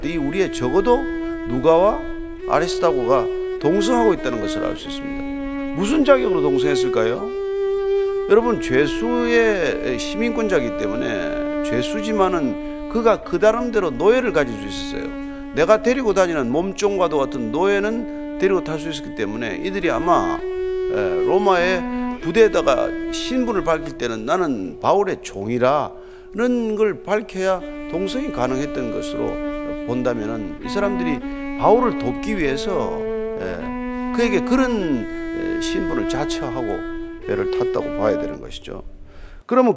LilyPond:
\new Staff \with { instrumentName = "viola" } { \time 4/4 \tempo 4 = 50 e'2 fis'4 e'8 dis'8 | cis'4 fis'4 g'4 e'4 | d'2. cis'4~ | cis'2 d'2~ |
d'8 e'8 fis'4 b8 e'4. | fis'2. d'4~ | d'4. b8 cis'4 a4 | b4 e'2 fis'8 d'8 | }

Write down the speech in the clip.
때이 우리의 적어도 누가와 아리스타고가 동성하고 있다는 것을 알수 있습니다. 무슨 자격으로 동성했을까요? 여러분 죄수의 시민권자이기 때문에 죄수지만은 그가 그 나름대로 노예를 가질 수 있었어요. 내가 데리고 다니는 몸종과도 같은 노예는 데리고 탈수 있었기 때문에 이들이 아마 로마의 부대에다가 신분을 밝힐 때는 나는 바울의 종이라는 걸 밝혀야 동성이 가능했던 것으로 본다면은 이 사람들이 바울을 돕기 위해서 그에게 그런 신분을 자처하고 배를 탔다고 봐야 되는 것이죠. 그러면